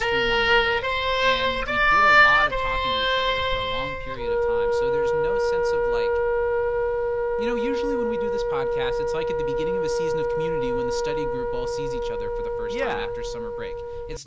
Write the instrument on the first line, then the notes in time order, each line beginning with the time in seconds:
oboe
0.00 A#4
0.82 C5
1.66 D5
2.50 C5
4.17 A#4